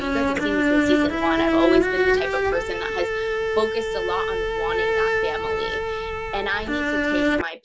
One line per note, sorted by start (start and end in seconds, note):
0.00 0.36 C#4
0.39 1.09 D4
1.09 1.81 E4
1.81 2.17 F#4
2.17 2.52 G4
2.52 6.67 A4
6.67 7.39 D4